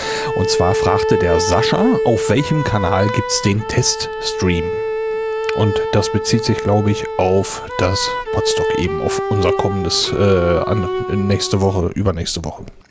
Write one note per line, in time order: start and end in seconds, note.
0.00 2.35 A4
2.36 3.53 B4
3.58 7.67 A4
7.67 8.25 B4
8.25 8.84 A4
8.85 10.03 G4
10.05 11.81 F#4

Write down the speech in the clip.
Und zwar fragte der Sascha, auf welchem Kanal gibt's den Teststream? Und das bezieht sich, glaube ich, auf das Podstock eben, auf unser kommendes äh, an, nächste Woche, übernächste Woche.